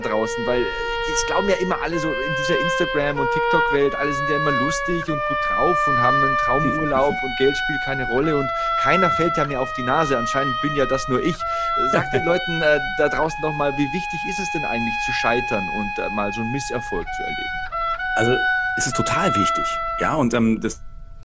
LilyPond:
\new Staff \with { instrumentName = "oboe" } { \time 4/4 \tempo 4 = 95 ais'2. c''4~ | c''4 ais'4 cis''2 | d''2. fis''4~ | fis''4 e''2 dis''4~ |
dis''2 e''4 fis''4~ | fis''4 gis''2.~ | gis''2. fis''4 | e''8 fis''4. e''2 | }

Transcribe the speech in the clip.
draußen, weil äh, es glauben ja immer alle so in dieser Instagram- und TikTok-Welt, alle sind ja immer lustig und gut drauf und haben einen Traumurlaub und Geld spielt keine Rolle und keiner fällt ja mir auf die Nase. Anscheinend bin ja das nur ich. Sag den Leuten äh, da draußen doch mal, wie wichtig ist es denn eigentlich zu scheitern und äh, mal so einen Misserfolg zu erleben? Also es ist total wichtig. Ja, und ähm, das